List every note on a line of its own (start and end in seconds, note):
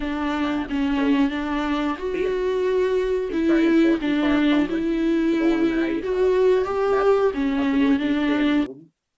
0.00 0.67 D4
0.69 1.30 C#4
1.30 1.96 D4
1.98 3.31 F#4
3.32 3.99 E4
4.01 4.67 D4
4.68 6.02 E4
6.02 6.65 F#4
6.65 7.31 G4
7.34 7.99 C#4
7.99 8.65 D4